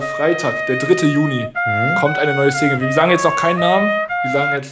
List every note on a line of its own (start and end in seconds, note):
0.00 1.51 D#5
1.54 2.04 F5
2.04 2.54 F#5
2.54 2.79 F5
2.80 3.06 D#5
3.06 3.56 C#5
3.56 4.07 D#5
4.08 4.58 F5